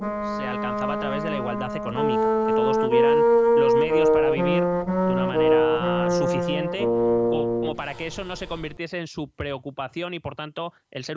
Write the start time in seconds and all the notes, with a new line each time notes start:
0.00 G#3
1.94 A3
2.89 A#3
3.87 D#3
4.35 F3
4.85 F#3
5.32 D#3
5.79 F3
6.77 A#2